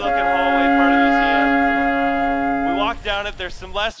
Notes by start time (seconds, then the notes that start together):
0.00 C#4 G#4 F5
1.74 C#3